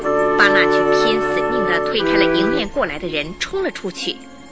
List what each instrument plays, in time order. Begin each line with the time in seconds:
0.00 bassoon D3, viola F#4, trumpet A4 D5
1.97 bassoon E3, viola E4, trumpet G4 B4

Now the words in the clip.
巴纳却拼死命地推开了迎面过来的人，冲了出去。